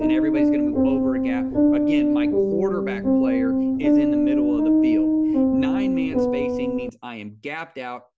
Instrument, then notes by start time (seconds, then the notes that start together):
tuba
0.00 D#4
0.34 D4
0.75 C4
1.54 D4
2.31 G3
3.03 C4
3.83 D4
4.58 D#4
5.33 C4
6.13 B3